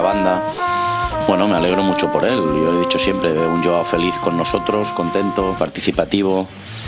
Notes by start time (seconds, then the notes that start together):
0.00 D#4
0.58 F4
1.11 D#4
1.70 D4
2.26 C4
3.36 F4